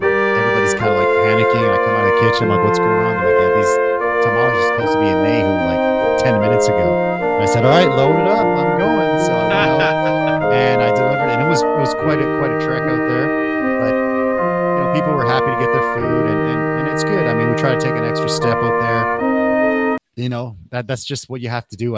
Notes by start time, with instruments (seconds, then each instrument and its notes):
0.00 tuba G3, trombone G4, horn A#4, trumpet D5
0.79 tuba A3, trombone F4, horn C5, trumpet F5
1.59 tuba A#3, trumpet D5
2.01 horn A#4
2.39 tuba F3, horn A4, trumpet C5
3.19 tuba A3, horn C5
3.99 tuba A#3, horn A#4, trumpet D5
4.79 tuba D#4, trombone D#4, trumpet G5
5.19 tuba D4
5.59 tuba C4, horn C5
6.02 tuba A#3
6.41 tuba G#3, trumpet F5
6.81 tuba F3
7.19 tuba A#3, trombone D4, horn A#4
7.59 tuba G#3, trombone C4
7.99 tuba G3, trombone D4
8.40 tuba F3
8.78 tuba D#3, trombone D#4, trumpet G5
9.18 tuba F3
9.60 tuba D#3
10.00 horn C5
10.20 horn D5
10.40 tuba G#3, horn C5, trumpet F5
11.17 tuba A#3, trombone D4, horn A#4
11.61 trumpet D#5
11.98 tuba D#3, trombone G4
12.81 tuba D#4
13.59 tuba C4, horn C5
14.36 tuba F3, trombone F4
15.19 tuba A#3, horn A#4, trumpet D5
15.99 tuba D#3, trombone G4, trumpet D#5
18.39 tuba A#3, trombone F4, trumpet D5
19.18 tuba C4, trombone D#4, trumpet D#5
19.59 horn A4